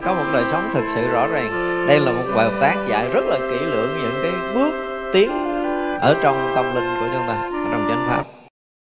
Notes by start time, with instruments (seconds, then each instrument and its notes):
0.00 bassoon C4, clarinet E4, oboe G4, flute C5
0.74 bassoon A3, oboe A4
1.49 bassoon F3, clarinet F4, flute D5
2.21 bassoon G3, clarinet G4, oboe B4
3.00 bassoon C4, oboe C5, flute E5
5.22 bassoon D4, clarinet F4, flute G5
5.44 flute F5
5.62 oboe B4, flute G5
6.00 bassoon E4, clarinet G4, oboe C5
6.73 clarinet F4, bassoon F4, flute A5
7.49 bassoon D4, oboe D5, flute A#5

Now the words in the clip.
có một đời sống thực sự rõ ràng. Đây là một bài tác dạy rất là kỹ lưỡng những cái bước tiến ở trong tâm linh của chúng ta, ở trong chánh pháp.